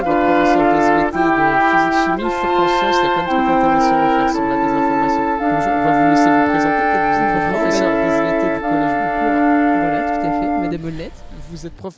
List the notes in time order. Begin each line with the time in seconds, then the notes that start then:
0.00 D4 F4 B4 F5
0.58 A4
1.11 E4 G4 G5
2.17 F4 C5 A5
3.25 C4 E4 G5
3.78 A#4
4.32 C#4 A4 A5
5.39 D4 F5
6.46 G5
7.51 C#4 E4 E5
8.60 D4 F5